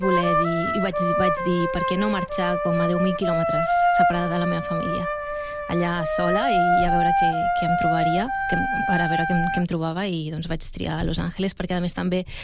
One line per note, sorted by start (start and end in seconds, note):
0.01 0.22 C5
0.22 0.44 D5
0.44 0.90 E5
0.92 1.36 D5
1.36 2.27 C5
2.28 3.19 D5
3.21 3.66 E5
3.66 4.12 F5
4.12 5.95 D5
5.95 6.40 D#5
6.40 6.86 F5
6.87 7.32 G5
7.32 8.23 F5
8.26 9.63 G5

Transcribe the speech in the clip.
voler dir, i vaig, vaig dir per què no marxar com a 10.000 quilòmetres separada de la meva família allà sola i a veure què, què em trobaria, que, per a veure què què em trobava i doncs vaig triar a Los Angeles perquè a més també